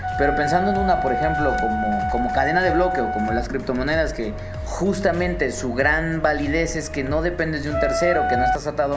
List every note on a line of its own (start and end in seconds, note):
0.00 3.43 F#5
3.43 7.70 D#5
7.70 8.13 E5
8.13 8.55 F#5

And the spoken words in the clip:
pero pensando en una, por ejemplo, como, como cadena de bloque o como las criptomonedas, que justamente su gran validez es que no dependes de un tercero, que no estás atado